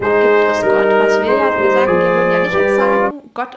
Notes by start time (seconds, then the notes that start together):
0.00 G#3 D#4 G#4 C5
0.62 G3 A#4
1.25 G#3 G#4 C5
1.57 G3 C5
1.86 F3 G#4 D5
2.49 G3 G4 B4
2.79 F4